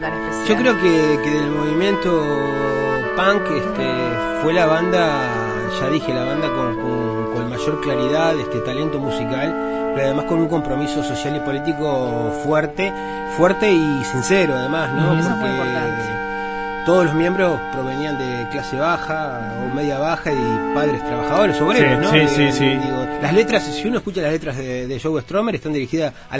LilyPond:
<<
  \new Staff \with { instrumentName = "flute" } { \time 4/4 \tempo 4 = 80 cis''2 b'4 cis''4 | d''4 e''4 cis''4. d''8 | e''8 d''8 cis''4 d''2 | e''2 fis''2~ |
fis''4 g''2.~ | g''1~ | g''2. a''4 | fis''1 | }
  \new Staff \with { instrumentName = "oboe" } { \time 4/4 a'2 b'4 a'4~ | a'4 b'4 a'2 | b'4 a'2.~ | a'1~ |
a'4 ais'2.~ | ais'1~ | ais'2. a'4~ | a'1 | }
  \new Staff \with { instrumentName = "clarinet" } { \time 4/4 e'1 | fis'4 e'2 fis'4 | e'2 fis'2 | cis'2 d'2~ |
d'1~ | d'1~ | d'2. cis'4 | d'1 | }
  \new Staff \with { instrumentName = "bassoon" } { \time 4/4 a,4 a4 gis4 a4 | gis8 fis8 gis4 a4 gis8 fis8 | gis4 a4 d2 | a2 d'2 |
d4 g2.~ | g1~ | g2. a4 | d1 | }
>>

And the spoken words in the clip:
tan especial. Yo creo que, que del movimiento punk este, fue la banda, ya dije, la banda con, con, con mayor claridad, este talento musical, pero además con un compromiso social y político fuerte, fuerte y sincero además, ¿no? Eso es muy importante. todos los miembros provenían de clase baja o media baja y padres trabajadores, obreros, Sí, ¿no? sí, De- sí, de- sí. digo, las letras, si uno escucha las letras de, de Joe Stromer, están dirigidas a